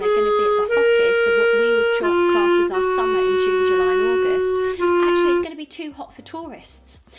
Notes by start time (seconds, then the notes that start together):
0.00 G#4
0.68 A#4
2.01 F4
2.70 F#4
4.78 F4